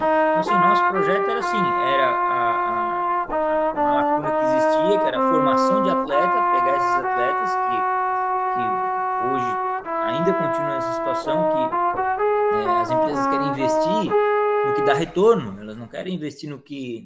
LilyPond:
\new Staff \with { instrumentName = "trombone" } { \time 4/4 \tempo 4 = 128 dis'4 f'4 g'4 f'4~ | f'2. dis'4 | d'4 dis'2 c'4~ | c'4 f'2 fis'4~ |
fis'1~ | fis'4 e'2. | dis'4 f'8 fis'8 gis'4 f'8 dis'8 | cis'4 dis'4 gis'2 | }